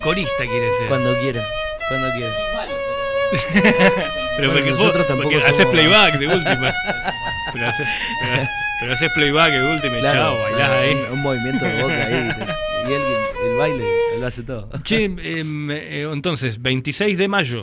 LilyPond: \new Staff \with { instrumentName = "violin" } { \time 4/4 \tempo 4 = 135 dis''8 cis''8 b'4 cis''4 dis''4 | e''4 dis''4 cis''2 | b'4 dis''4 cis''2 | b'4 e''4 fis''2 |
ais''4 gis''4 ais''4 gis''4 | fis''4 f''4 dis''4 cis''4~ | cis''4 fis''2. | dis''4 cis''4 b'4 ais'4 | }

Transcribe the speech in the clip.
Corista quiere ser. cuando quiera, cuando Soy quiera. muy malo, pero... pero Bueno, porque nosotros vos, tampoco porque haces playback de última. pero, haces, pero, pero haces playback de última, Claro, chao, bailás ah, ahí. Un, un movimiento de boca ahí. y él, el baile, lo hace todo. Che, em, eh, entonces, 26 de mayo.